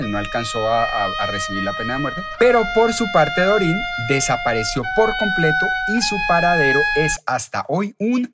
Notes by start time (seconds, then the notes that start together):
0.01 D#5
2.37 F5
4.82 F#5
6.01 G#5